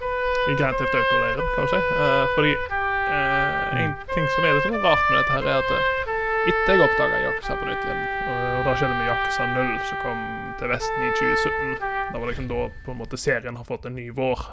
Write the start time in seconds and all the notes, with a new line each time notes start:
0.00 B4
0.70 C5
1.38 B4
2.69 G4
4.08 C5
4.72 D5
5.40 C5
6.06 A4
7.42 G4
10.80 A4
11.80 G4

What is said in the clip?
i Grand Theft Auto-leiren, kan du si. Uh, fordi uh, mm. en ting som er litt sånn rart med dette, her er at etter jeg oppdaga Yakuza på nytt igjen, og, og da skjedde med Yakuza 0, som kom til Vesten i 2017 Det var liksom da på en måte serien har fått en ny vår.